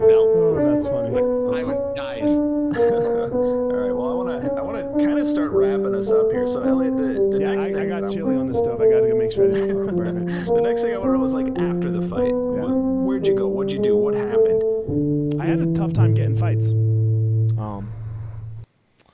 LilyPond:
\new Staff \with { instrumentName = "tuba" } { \time 4/4 \tempo 4 = 109 a4 d'8 cis'8 b4 cis'4 | d'4 ais4 b2 | cis'4 d'4 g4 a8 b8 | c'4 g2 c'8 ais8 |
a4 g4 f4 ais4 | c'4 f4 b4 c'4 | g4 gis4 a4 d4 | e4 a,2. | }